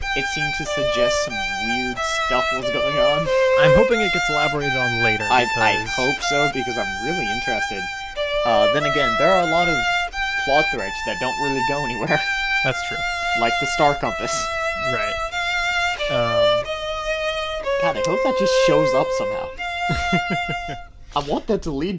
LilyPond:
\new Staff \with { instrumentName = "violin" } { \time 4/4 \tempo 4 = 92 g''4 d''4 g''4 e''4 | d''4 c''4 f''4 g''4 | a''4 g''8 f''8 g''2~ | g''8 d''4 e''4 f''4 g''8~ |
g''8 a''2 g''4 f''8~ | f''4. e''2 f''8~ | f''8 d''4 dis''4. cis''8 c''8~ | c''2 f''2 | }